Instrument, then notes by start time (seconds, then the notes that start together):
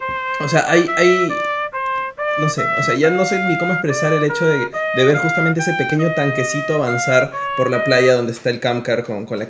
trumpet
0.00 C5
0.66 D5
0.86 E5
1.29 D5
1.73 C5
2.17 D5
2.56 E5
3.02 F5
3.88 D5
4.28 A#4
4.73 D#5
5.13 F5
5.58 G5
5.98 D#5
6.86 F5
7.31 C#5
7.72 D#5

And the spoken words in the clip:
O sea, hay, hay no sé, o sea, ya no sé ni cómo expresar el hecho de, de ver justamente ese pequeño tanquecito avanzar por la playa donde está el Camcar con, con la